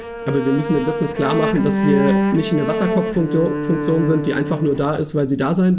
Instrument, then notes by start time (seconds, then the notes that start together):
cello
0.00 A#3
1.16 A3
1.57 G3
2.35 A3
3.16 D3